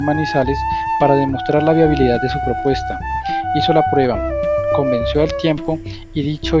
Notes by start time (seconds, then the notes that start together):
0.00 G#5
0.44 A5
1.32 F#5
3.00 A5
3.23 G5
3.42 F#5
4.08 E5
4.29 D5
5.14 C#5